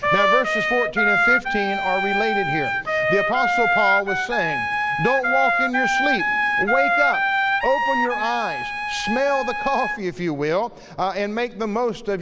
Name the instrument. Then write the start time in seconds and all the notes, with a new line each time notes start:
trumpet
0.02 D5
0.44 D#5
0.95 F5
1.44 G5
2.85 D#5
3.33 F5
4.06 F#5
4.30 G#5
5.23 F5
5.73 G5
6.18 G#5
6.66 F5
7.13 G5
7.61 A#5
8.09 G#5